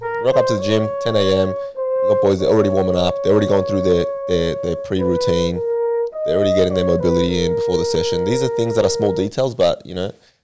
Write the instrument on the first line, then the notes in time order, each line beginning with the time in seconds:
horn
0.01 A#4
0.30 C5
0.57 C#5
1.75 C5
2.37 C#5
4.97 B4
5.53 A#4
6.12 D#5
6.70 C#5
6.99 B4
7.28 A#4